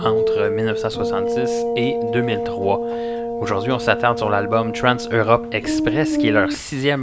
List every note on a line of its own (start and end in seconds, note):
0.00 0.94 A3
0.94 5.62 A#3
5.64 6.10 D#4
6.10 6.55 D4